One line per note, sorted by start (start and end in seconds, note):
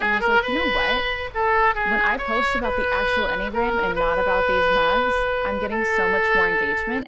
0.00 0.21 G#4
0.21 0.42 A#4
0.42 1.29 B4
1.34 1.74 A4
1.74 2.18 G#4
2.18 2.61 C#5
2.63 3.50 B4
3.53 3.95 A#4
3.95 5.70 B4
5.70 7.02 A4